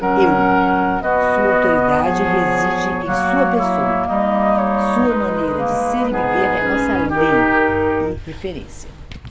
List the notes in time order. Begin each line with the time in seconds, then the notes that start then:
0.00 F#3 C#4 A#4 F#5
1.01 B3 F#4 D#5
2.02 F3 G#4 C#5
3.04 F#3 A#3 F#4
3.58 E4
4.07 G3 D#4 D#5
4.57 C#5
5.07 G#3 B4
5.57 A#3
6.09 G#2 B3 G#4
6.61 C#4
7.09 D#3 D#4 G4 A#4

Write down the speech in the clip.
eu. Sua autoridade reside em sua pessoa. Sua maneira de ser e viver é nossa lei e referência.